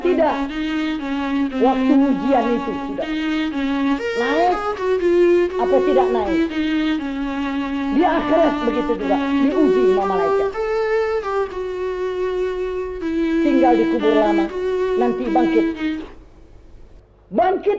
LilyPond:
\new Staff \with { instrumentName = "viola" } { \time 4/4 \tempo 4 = 120 c'8 cis'8 dis'4 cis'4 c'4 | cis'2 dis'4 cis'4 | ais'4 gis'8 fis'8 f'4 fis'4~ | fis'8 e'8 dis'4 cis'2 |
d'2 cis'4 fis'4 | g'4 a'4. g'8 fis'4~ | fis'2 e'2 | d'8 e'8 fis'4. e'4 dis'8 | }